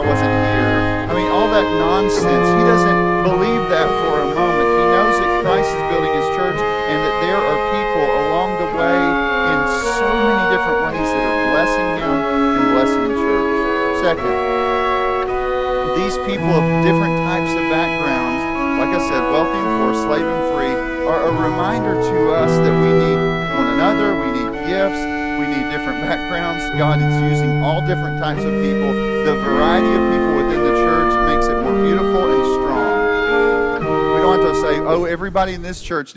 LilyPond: <<
  \new Staff \with { instrumentName = "oboe" } { \time 4/4 \tempo 4 = 55 gis'4 c''4 d''4 dis''4 | d''4 dis''2. | f''4 fis''4 gis''4 e''4 | cis''4 e''4 dis''4 gis''4~ |
gis''2 fis''2~ | fis''8 e''2 fis''4.~ | fis''2 dis''2 | d''4 dis''4 f''4 dis''4 | }
  \new Staff \with { instrumentName = "viola" } { \time 4/4 dis'4 gis'2 ais'4~ | ais'2 c''2 | cis''2 c''4 gis'4~ | gis'4 cis''4 b'2~ |
b'4 cis''4. b'4. | a'8 g'4 a'2~ a'8~ | a'2 ais'4 f'4~ | f'4 g'4 gis'4 g'4 | }
  \new Staff \with { instrumentName = "saxophone" } { \time 4/4 c'4 dis'4 f'4 fis'4 | f'4 g'4 gis'2~ | gis'4 ais'4 dis'4 cis'8 dis'8 | e'4 fis'2 e'4~ |
e'2.~ e'8 dis'8~ | dis'8 b4 e'4 d'4.~ | d'2. c'4 | ais4. dis'4 d'8 dis'4 | }
  \new Staff \with { instrumentName = "double bass" } { \time 4/4 gis,4 gis4 f4 dis8 gis8 | ais4 dis4 gis2 | cis'8 c'8 ais4 gis4 cis'4~ | cis'8 b8 ais4 b4 e4 |
e'8 dis'8 cis'8 b8 a8 b4 b,8~ | b,8 e4 cis'4 d'4.~ | d'8 d4. g4 a4 | ais4 g8 c'8 gis8 ais8 dis4 | }
>>